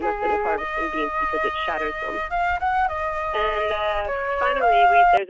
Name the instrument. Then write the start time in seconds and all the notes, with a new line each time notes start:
flute
0.01 G#4
0.57 D#5
2.30 F5
2.59 F#5
2.88 D#5
4.06 C#5
4.60 F5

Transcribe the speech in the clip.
method of harvesting beans because it shatters them. And uh, finally, we there's